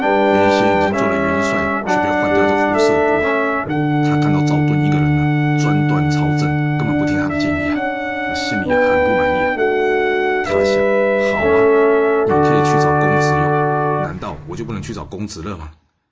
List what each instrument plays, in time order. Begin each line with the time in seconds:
0.00 tuba G3, trombone D4, horn B4, trumpet G5
0.92 trombone C#4, horn A4, trumpet E5
1.84 tuba F#3, trombone D4, trumpet F#5
2.29 tuba G3
2.73 tuba A3, trumpet E5
3.21 trombone C#4
3.65 tuba D3, trombone D4, trumpet F#5
6.85 tuba D4
7.29 trumpet E5
7.74 tuba C#4, trumpet F#5
8.65 tuba B3, horn B4, trumpet G5
9.55 tuba A3, horn F#4, trumpet F#5
10.45 tuba G3, horn B4, trumpet E5
11.39 tuba A3, trombone C#4, horn A4
12.29 tuba D3, trombone F#4, trumpet D5